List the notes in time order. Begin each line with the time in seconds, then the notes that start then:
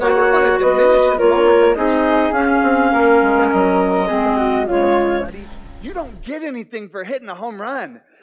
0.00 A#3 F#4 C#5 F#5
0.60 B3 B4 D#5
1.17 A#3 F4 A#4 C#5
1.74 C4 D#4 G#4 D#5
2.31 C#4 F5
2.63 C4
2.92 A#3 A#4
3.21 G#3
3.50 F#3 D#5
4.07 G#3 C4 G#4
4.36 F#4
4.66 C#3 G#3 F4 C#5